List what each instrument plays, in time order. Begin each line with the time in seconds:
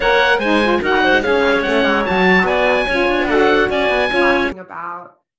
0.00 cello A#3, saxophone A#4, clarinet C#5, oboe F#5
0.38 cello G#3, saxophone D#4, clarinet C5, oboe G#5
0.63 saxophone F4
0.81 cello D#4, saxophone F#4, clarinet A#4, oboe F#5
1.03 clarinet C5
1.22 cello C#4, saxophone G#4, clarinet C#5, oboe F5
1.62 cello A3, saxophone C#4, oboe F#5
1.84 cello G#3
2.05 cello F#3, saxophone F#4, oboe A5
2.43 cello B3, clarinet D5, oboe G#5
2.86 cello C#4, saxophone F4, clarinet C#5
3.07 cello D4
3.28 saxophone F#4, clarinet A4, oboe F#5
3.69 cello C#4, clarinet D5, oboe G#5
3.89 cello B3
4.09 cello C#4, saxophone F4, clarinet C#5